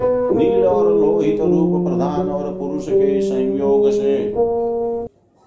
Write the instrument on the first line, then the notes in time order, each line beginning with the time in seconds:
tuba
0.00 B3
0.35 A#3
0.69 G#3
1.42 F3
2.15 F#3
2.89 G3
3.60 G#3
4.35 A#3